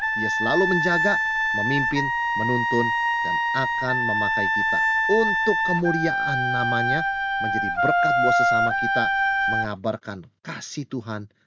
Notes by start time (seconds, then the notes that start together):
0.00 A5
1.94 A#5
3.86 A5
5.83 G5
7.76 F5
8.68 G5